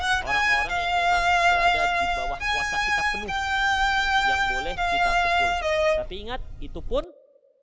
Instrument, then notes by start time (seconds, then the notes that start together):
violin
0.00 F#5
0.26 G#5
0.68 F5
2.39 G#5
3.27 G5
4.76 F5
5.61 D#5